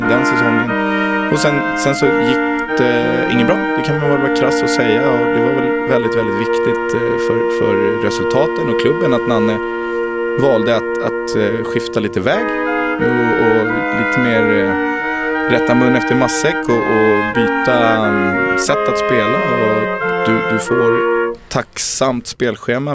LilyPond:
<<
  \new Staff \with { instrumentName = "trumpet" } { \time 4/4 \tempo 4 = 90 ais'4 dis''4 f''2 | g''2 f''2~ | f''4 d''2.~ | d''1~ |
d''2~ d''8 dis''8 f''8 fis''8~ | fis''8 f''4. fis''4 g''4~ | g''4 gis''4 g''4 f''4 | dis''2 f''4 cis''4 | }
  \new Staff \with { instrumentName = "trumpet" } { \time 4/4 f'4 ais'4 c''4 ais'4~ | ais'1~ | ais'1~ | ais'1~ |
ais'2~ ais'8 gis'4 ais'8~ | ais'8 b'4 ais'2~ ais'8~ | ais'4 c''4 ais'4 gis'8 ais'8 | c''2. ais'4 | }
  \new Staff \with { instrumentName = "clarinet" } { \time 4/4 d'4 dis'2 d'4 | dis'2 d'2~ | d'4 f'2.~ | f'1~ |
f'2~ f'8 dis'4.~ | dis'4. d'4 dis'4.~ | dis'2 cis'8 dis'8 f'8 fis'8 | gis'2 a'4 f'4 | }
  \new Staff \with { instrumentName = "bassoon" } { \time 4/4 gis4 g4 gis4 ais4 | dis8 f8 g8 dis8 ais2~ | ais1~ | ais1~ |
ais2~ ais8 b4 ais8~ | ais8 gis4 ais4 dis4.~ | dis4 gis4 ais8 c'8 cis'4 | gis4 fis4 f4 ais4 | }
>>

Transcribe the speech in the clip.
i den säsongen. Och sen, sen så gick det inget bra, det kan man väl vara krass och säga och det var väl väldigt, väldigt viktigt eh, för, för resultaten och klubben att Nanne valde att, att eh, skifta lite väg och, och lite mer rätta mun efter matsäck och, och byta mm, sätt att spela och du, du får tacksamt spelschema